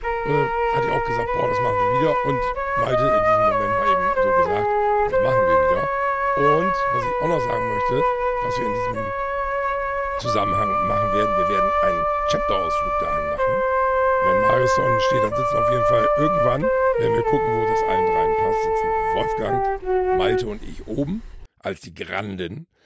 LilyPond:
\new Staff \with { instrumentName = "flute" } { \time 4/4 \tempo 4 = 94 ais'2 b'2 | cis''8 dis''4 cis''4 c''8 gis'4 | c''4 cis''2 b'4~ | b'2 cis''2 |
d''1~ | d''4 c''2. | d''2 c''8 ais'8 a'4~ | a'2~ a'8 g'8 fis'4 | }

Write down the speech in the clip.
äh, hat er auch gesagt, boah, das machen wir wieder. Und Malte in diesem Moment mal eben so gesagt, das machen wir wieder. Und was ich auch noch sagen möchte, was wir in diesem Zusammenhang machen werden, wir werden einen Chapter-Ausflug dahin machen. Wenn Marius unten steht, dann sitzen auf jeden Fall irgendwann, werden wir gucken, wo das allen dreien passt, sitzen Wolfgang, Malte und ich oben als die Granden